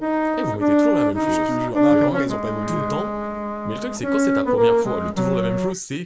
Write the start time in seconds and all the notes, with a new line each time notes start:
0.00 D#4
0.59 D4
1.14 D#4
1.74 D4
2.12 C#4
2.28 G#3
4.02 C#4
4.44 B3
4.56 A#3
4.84 G#3
5.15 F#3